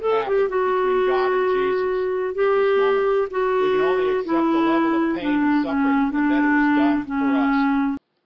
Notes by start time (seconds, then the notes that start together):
0.00 A4
0.26 G4
0.49 F#4
2.34 G4
3.30 F#4
4.24 E4
5.19 D4
5.65 C#4
6.11 D4
7.05 C#4